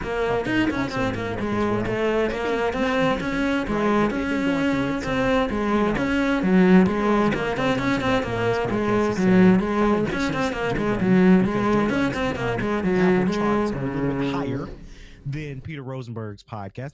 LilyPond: \new Staff \with { instrumentName = "cello" } { \time 4/4 \tempo 4 = 131 ais4 dis'8 cis'8 c'8 ais8 gis4 | a4 ais4 c'4 cis'4 | gis4 cis'2 c'4 | gis4 cis'4 fis4 gis4 |
ais8 c'8 cis'8 c'8 ais4 gis4 | fis4 gis4 cis'8 c'8 ais8 gis8 | fis4 gis4 cis'8 c'8 ais8 gis8 | fis4 gis4 cis2 | }